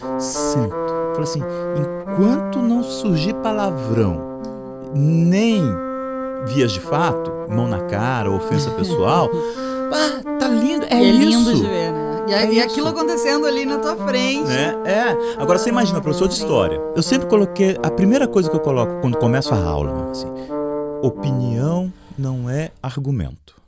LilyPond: \new Staff \with { instrumentName = "bassoon" } { \time 4/4 \tempo 4 = 88 c8 d8 e4 f4 g4 | c1 | c'2 e4 f4 | a4 ais4 c'4 d'4 |
dis'4 a2 ais4 | a8 g8 a4 ais8 a8 g8 f8 | dis4 f4 ais,4 dis8 f8 | dis8 d8 c4 d4 g,4 | }